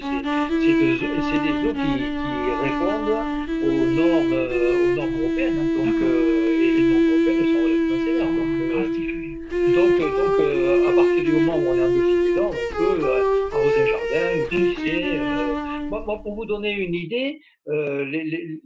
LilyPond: \new Staff \with { instrumentName = "viola" } { \time 4/4 \tempo 4 = 120 cis'8 d'8 e'4 d'4. cis'8 | d'2. e'4~ | e'4 f'4 e'2~ | e'1~ |
e'2. f'4 | g'4 f'4. e'8 f'4~ | f'4 ais'8 gis'8 g'4 a'4 | ais'4 f'8 dis'8 d'2 | }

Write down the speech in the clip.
c'est, c'est, de, des eaux qui, qui répondent aux normes, aux normes européennes. Hein. donc, et les normes européennes sont relativement sévères. Donc, euh, donc euh, à partir du moment où on est en dessous des normes, on peut euh, arroser un jardin, utiliser. Moi, moi, pour vous donner une idée,